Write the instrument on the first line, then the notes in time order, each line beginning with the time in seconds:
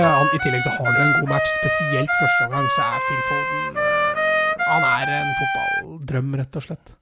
trumpet
0.01 C#5
0.39 F#5
0.84 F5
1.27 D#5
2.07 F5
2.51 C#5
2.91 C5
3.75 D5
4.14 D#5
4.58 F5
5.00 G5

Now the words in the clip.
Han, I tillegg så har han jo en god match. Spesielt første omgang så er Phil Foden uh, Han er en fotballdrøm, rett og slett.